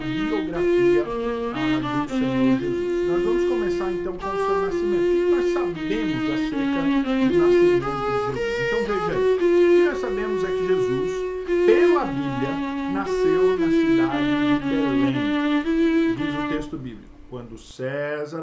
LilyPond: \new Staff \with { instrumentName = "viola" } { \time 4/4 \tempo 4 = 115 dis'4 f'4 ais4 dis'8 d'8 | c'4 f'2. | g'4 f'2 dis'4~ | dis'8 cis'4 c'8 f'4 gis'4 |
ais'4 gis'8 fis'8 f'4 fis'4~ | fis'2 f'4 cis'4~ | cis'4 fis'4 e'4 d'4 | cis'4 d'4 e'4 d'4 | }